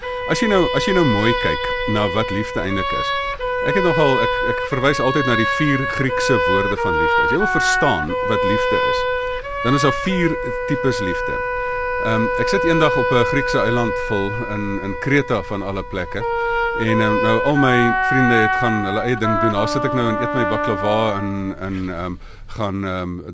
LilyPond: \new Staff \with { instrumentName = "oboe" } { \time 4/4 \tempo 4 = 89 b'1 | cis''4 b'2 cis''4~ | cis''4 b'4 ais'4 fis'4 | b'2 cis''4 b'4~ |
b'1~ | b'1 | ais'4 b'4 fis'2~ | fis'8 e'8 d'2. | }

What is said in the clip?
As jy nou as jy nou mooi kyk na wat liefde eintlik is. Ek het nogal ek ek verwys altyd na die vier Griekse woorde van liefde. As jy wil verstaan wat liefde is, dan is daar vier tipes liefde. Ehm um, ek sit eendag op 'n Griekse eiland vol in in Kreta van alle plekke. En um, nou al my vriende het gaan hulle eie ding doen. Daar sit ek nou en eet my baklava en en ehm um, gaan ehm um,